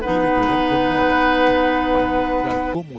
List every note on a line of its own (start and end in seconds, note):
0.00 2.75 B3
0.00 2.75 D#4
0.00 2.75 B4
0.00 2.75 F#5